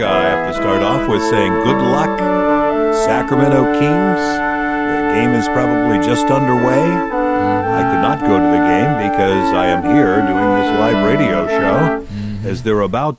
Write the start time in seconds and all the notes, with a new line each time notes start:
0.00 E3 B3 G#4 E5
0.53 G#3 E4 B4
1.07 A3 A4 C#5
1.65 G3
2.16 F#3 D4 D5
2.46 D3
2.69 A3 E5
3.04 C#4
3.27 D3 D4 F#5
5.43 D4
6.01 A5
6.53 C#4 E4
7.08 B3 D4 F#5
7.62 A3 C#4 G5
8.18 D4 F#5
9.01 G5
9.25 C#4 E4 A5
9.55 G5
9.81 D4 F#5
10.07 C#4
10.34 B3 B4
10.64 A3
10.90 G3 E5
11.45 A3 C#4 A4
11.72 G4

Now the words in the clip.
uh, I have to start off with saying good luck, Sacramento Kings. The game is probably just underway. I could not go to the game because I am here doing this live radio show as they're about